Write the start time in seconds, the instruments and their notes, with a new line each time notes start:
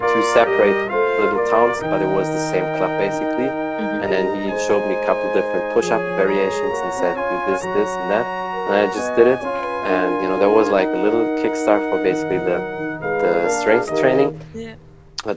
0.00 tuba A#3, trombone F4, horn A#4, trumpet D5
0.42 tuba G3, trombone G4, trumpet D#5
0.87 tuba A3, trombone F4, horn C5, trumpet F5
1.31 tuba A#3, horn A#4, trumpet D5
1.79 tuba D#3, trombone D#4, trumpet G5
3.12 tuba D#4
4.03 tuba G3, trumpet A#5
4.47 tuba G#3, horn C5, trumpet G#5
5.81 tuba F3, trombone G#4, horn C#5
6.26 tuba F#3, trumpet A#5
6.49 tuba G#3
6.69 tuba A#3, trombone F#4
6.96 tuba C4
7.15 tuba C#4, trombone F4, trumpet G#5
7.61 tuba F#3, trombone F#4, trumpet A#5
8.53 horn A#4
8.95 tuba B3, horn D#5, trumpet G#5
9.40 tuba C#4, trombone F4, horn C#5
9.61 horn B4
9.85 tuba D4, horn A#4
10.74 tuba D#4, trombone D#4, trumpet F#5
12.07 tuba D#3
12.34 tuba F3
12.54 tuba F#3
12.76 tuba D#3
12.99 tuba G#3, horn B4, trumpet F5
13.42 tuba A#3, trombone D4, horn A#4
13.67 horn G#4
13.86 tuba D#3, trombone A#3, horn G4, trumpet D#5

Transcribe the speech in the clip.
two separate little towns, but it was the same club basically. Mhm. And then he showed me a couple different push-up variations and said, do this, this, and that. And I just did it. And, you know, there was like a little kickstart for basically the, the strength training. Yeah. But